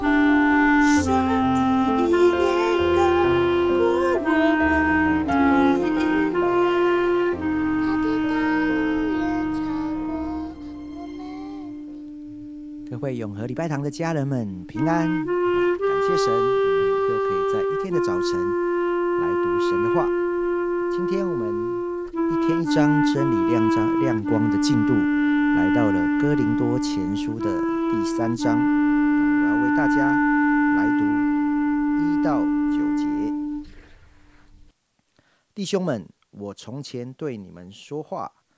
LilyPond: \new Staff \with { instrumentName = "clarinet" } { \time 4/4 \tempo 4 = 57 d'4 c'4 f'2 | dis'4 cis'8 dis'8 f'4 dis'4~ | dis'2 d'2~ | d'2 dis'8 f'8 g'4~ |
g'4 f'2.~ | f'4 e'8 d'8 e'4 d'4~ | d'2 e'4 d'4~ | d'1 | }